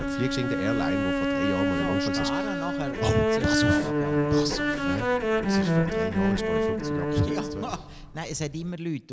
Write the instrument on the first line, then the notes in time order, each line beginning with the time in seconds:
cello
0.00 C#4
2.96 A3
3.41 D4
3.82 D3
4.56 D4
4.77 C#4
4.99 B3
5.20 A3
5.43 G3
5.65 E3
5.89 A3
6.13 G3
6.36 A3
6.78 D3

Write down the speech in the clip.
aber fliegst irgendeine Airline, wo vor drei Jahren mal Ja, einen Unfall sparen nachher oh, pass auf, pass auf, äh. es ist vor drei Jahren ist mal ein Flugzeug abgestürzt. Ja, nein, es hat immer Leute.